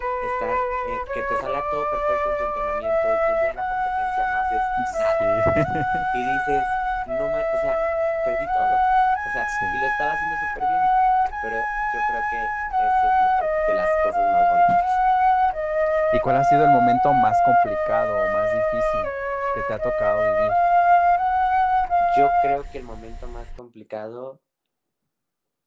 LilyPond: \new Staff \with { instrumentName = "flute" } { \time 4/4 \tempo 4 = 85 b'4. cis''8 d''2 | e''4 fis''2 e''4 | fis''2 e''2 | fis''4 gis''2 fis''4 |
gis''2 fis''4 dis''4 | f''4 fis''4 dis''4 f''4 | fis''8 f''8 dis''2 cis''4 | dis''4 f''4 fis''4 f''4 | }